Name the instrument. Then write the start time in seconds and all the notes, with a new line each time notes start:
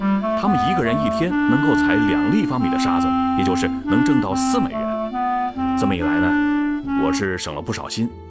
clarinet
0.00 G3
0.21 A3
0.44 B3
0.82 A3
1.28 D4
2.56 C4
3.83 D4
4.27 C4
4.70 A3
5.10 B3
5.53 C4
5.98 D4
6.82 C#4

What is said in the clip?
他们一个人一天能够采两立方米的沙子，也就是能挣到四美元。这么一来呢，我是省了不少心，